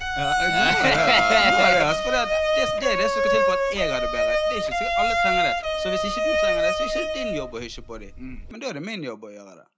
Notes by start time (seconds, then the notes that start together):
0.00 F#5
0.92 F5
1.87 D#5
2.81 C#5
3.77 D#5
4.70 F5
5.62 D#5